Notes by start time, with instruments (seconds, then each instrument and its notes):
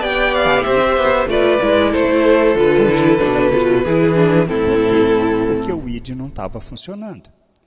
0.00 cello B3, viola G4, violin D5 G5
0.34 violin F5
0.62 cello C4, violin C5 E5
0.97 cello B3
1.26 cello A3, viola F4, violin B4 D5
1.61 cello G#3, viola E4
1.91 cello A3, violin A4 C5
2.55 cello D3, viola F4, violin B4
2.89 viola E4
3.19 cello B2, viola D4
3.53 viola F4
3.84 cello E3, viola E4, violin G#4
4.14 viola D4
4.45 cello A2, viola C4, violin E4 A4